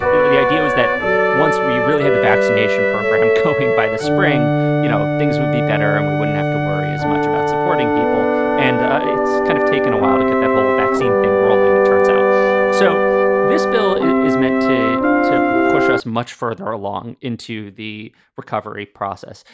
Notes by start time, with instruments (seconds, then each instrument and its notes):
0.00 tuba B3, trombone F#4, horn B4, trumpet D5
0.49 horn C#5
1.00 tuba F#3, trombone A4, horn D5
1.99 tuba G3, trombone B4, trumpet E5
2.98 tuba A3, trombone A4, horn C#5
3.99 tuba D3, horn D5, trumpet F#5
6.98 trombone D4, tuba D4, horn A4
7.99 tuba B3
8.99 horn G4, trumpet D5
9.99 trombone C4, tuba C4, trumpet E5
10.99 tuba G3, trombone B3, trumpet D5
13.99 tuba C4, trombone C4, trumpet E5
15.00 tuba D4, horn F4, trumpet F5
15.50 tuba E4, horn G4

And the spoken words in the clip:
The idea was that once we really had the vaccination program going by the spring, you know, things would be better and we wouldn't have to worry as much about supporting people. And uh, it's kind of taken a while to get that whole vaccine thing rolling, it turns out. So this bill is meant to to push us much further along into the recovery process.